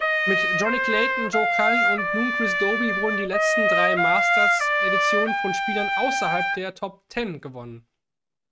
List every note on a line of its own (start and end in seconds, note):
0.00 0.64 D#5
0.64 1.30 C5
1.32 1.97 F5
1.97 3.29 D5
3.31 3.97 D#5
3.97 4.60 F5
4.60 5.26 D5
5.26 6.58 G5